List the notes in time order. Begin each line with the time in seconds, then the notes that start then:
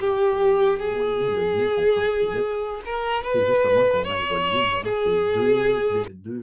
0.00 G4
0.79 G#4
2.85 A#4
3.23 B4
4.04 C#5
4.83 G#4